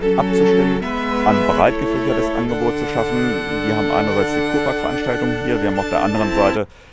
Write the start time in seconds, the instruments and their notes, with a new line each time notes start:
0.00 cello F#3, viola C#4, violin A4
0.80 cello G#3, viola B3, violin B4 E5
1.65 cello A3, viola E4, violin A4 C#5
2.48 cello D3, viola D4, violin F#5
4.93 cello D4
5.75 violin A5
6.17 cello C4, viola E4